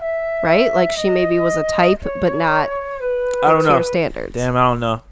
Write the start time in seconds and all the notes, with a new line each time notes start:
0.00 E5
0.95 D#5
2.02 C#5
3.00 B4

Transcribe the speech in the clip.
right? Like she maybe was a type, but not I don't know. standards. Damn, I don't know.